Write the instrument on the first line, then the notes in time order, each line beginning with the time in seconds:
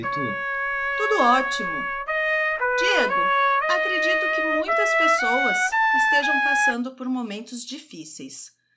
trumpet
0.03 C#5
2.06 D#5
2.60 B4
3.09 C#5
3.60 D#5
4.67 E5
5.18 F#5
5.71 A5
6.22 G#5